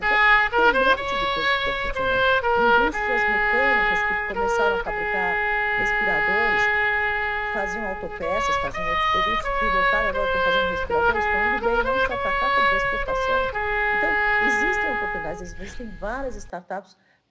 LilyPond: \new Staff \with { instrumentName = "oboe" } { \time 4/4 \tempo 4 = 124 gis'4 ais'8 c''8 cis''2 | c''4 ais'4 gis'2~ | gis'4 ais'4 gis'2~ | gis'1~ |
gis'4 cis''4 dis''4. cis''8~ | cis''4 c''4. ais'8 gis'4 | ais'8 c''8 cis''2 c''4 | gis'1 | }